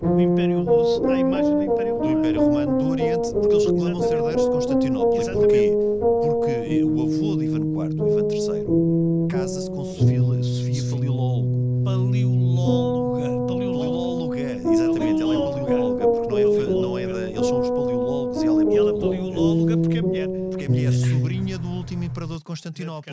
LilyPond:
\new Staff \with { instrumentName = "tuba" } { \time 4/4 \tempo 4 = 90 f4 ais8 c'8 d'8 ais8 dis'8 d'8 | c'8 ais8 gis8 f8 ais8 b8 c'8 ais8 | gis4 ais4 dis2 | gis4 e4 fis4 b,4~ |
b,2. b4~ | b2 e'8 dis'8 cis'8 b8 | ais8 gis8 fis4 b4. dis'8 | gis8 fis8 e4 fis4 b,4 | }